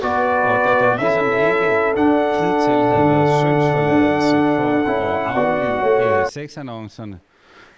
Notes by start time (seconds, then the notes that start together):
0.00 B3 F#4 B4 D5
0.97 C#4 E4 A4 E5
1.94 D4 F#5
2.94 D3
3.88 D4
4.86 C#4 E4
5.33 B3 F#4 D5
5.80 A3 C#5